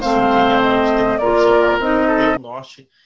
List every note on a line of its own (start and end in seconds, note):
0.00 1.19 A3
0.00 1.20 C4
0.00 1.19 C5
0.00 0.60 F5
0.61 1.17 D#5
1.17 1.78 A#3
1.17 1.81 F4
1.17 2.07 A#4
1.17 1.77 D5
1.78 2.37 C4
1.78 2.37 D#4
1.78 2.37 D#5
2.07 2.37 A4